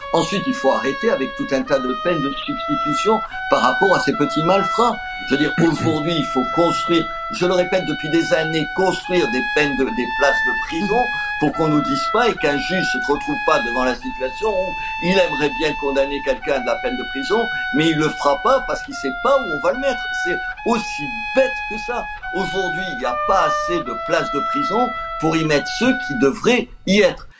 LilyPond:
\new Staff \with { instrumentName = "oboe" } { \time 4/4 \tempo 4 = 73 cis''2 dis''4 e''4 | fis''4 e''4 fis''4 e''4~ | e''4 fis''2 gis''4 | a''4 gis''4 e''4 fis''4 |
gis''4 a''2. | fis''2. f''4 | fis''4 gis''2 fis''4 | d''4 e''2 fis''4 | }